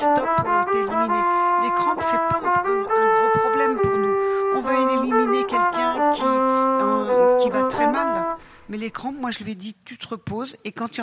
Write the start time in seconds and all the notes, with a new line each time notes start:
0.00 D4
0.23 E4
0.45 F4
0.66 G4
0.90 E4
1.08 F4
1.98 E4
2.44 F4
2.64 G4
2.89 A4
3.76 G4
4.63 C4
5.10 A4
5.26 G4
5.52 F4
5.73 E4
5.96 D4
6.19 C4
7.06 B3
7.50 C4
7.76 D4
7.94 E4